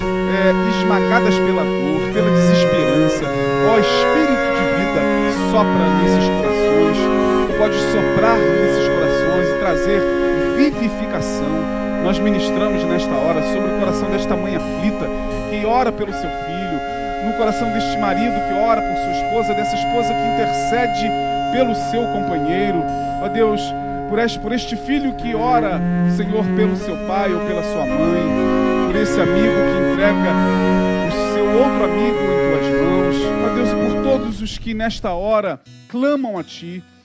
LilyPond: <<
  \new Staff \with { instrumentName = "violin" } { \time 4/4 \tempo 4 = 56 cis''2 dis''4 f''4~ | f''4 dis''2 cis''4~ | cis''2 dis''2~ | dis''2. f''4~ |
f''1~ | f''1~ | f''4 dis''2 cis''4 | dis''2 cis''4 dis''4 | }
  \new Staff \with { instrumentName = "violin" } { \time 4/4 ais'2 c''4 cis''4~ | cis''4 ais'4 gis'8 fis'8 f'4~ | f'4 gis'2.~ | gis'1~ |
gis'1~ | gis'1~ | gis'2~ gis'8 fis'8 f'4 | ais'4 gis'2. | }
  \new Staff \with { instrumentName = "viola" } { \time 4/4 fis'2. gis'4 | cis'2 c'4 gis4~ | gis4 f'4 c'2~ | c'2. cis'4~ |
cis'1~ | cis'1~ | cis'2 c'4 cis'4~ | cis'4 c'4 cis'2 | }
  \new Staff \with { instrumentName = "cello" } { \time 4/4 fis2 f8 dis8 cis8 b8 | ais8 gis8 fis4 gis4 cis4~ | cis4 cis'4 gis2~ | gis2. cis'4~ |
cis'2 cis2~ | cis2.~ cis8 dis8 | f8 fis8 gis4 gis,4 cis4 | fis4 gis4 cis4 gis,4 | }
>>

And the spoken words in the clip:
é, esmagadas pela dor, pela desesperança. Ó Espírito de vida, sopra nesses corações. Tu podes soprar nesses corações e trazer vivificação. Nós ministramos nesta hora sobre o coração desta mãe aflita que ora pelo seu filho, no coração deste marido que ora por sua esposa, dessa esposa que intercede pelo seu companheiro. Ó Deus, por este, por este filho que ora, Senhor, pelo seu pai ou pela sua mãe por esse amigo que entrega o seu outro amigo em tuas mãos. Ó Deus, e por todos os que nesta hora clamam a ti.